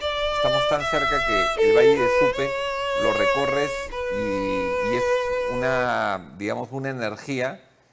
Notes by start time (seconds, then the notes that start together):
0.00 D5
0.80 E5
1.57 A4
1.96 B4
2.32 C#5
3.91 B4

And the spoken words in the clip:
Estamos tan cerca que el Valle de Supe lo recorres y, es una, digamos, una energía